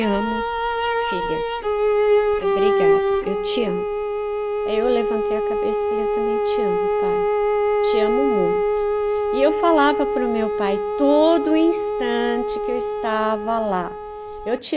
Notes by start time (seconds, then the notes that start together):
0.00 A#4
1.62 G#4
2.42 G4
3.24 G#4